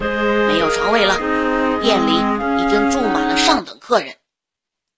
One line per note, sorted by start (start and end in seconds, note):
0.00 0.59 G#3
0.00 1.18 G#4
0.00 0.60 C5
0.00 2.37 D#5
0.60 1.20 A#3
0.60 1.18 A#4
1.18 1.80 C4
1.18 1.79 D#4
1.18 3.58 G#4
1.80 2.41 G#3
1.80 2.37 C4
2.37 2.96 C#4
2.37 3.59 C#4
2.37 2.97 F5
3.00 3.59 D#4
3.00 3.59 F#5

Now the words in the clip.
没有床位了，店里已经住满了上等客人。